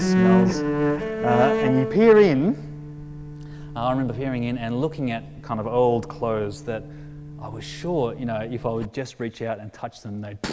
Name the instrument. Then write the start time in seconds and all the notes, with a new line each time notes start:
cello
0.00 F#3
0.52 D3
0.99 A3
1.95 D3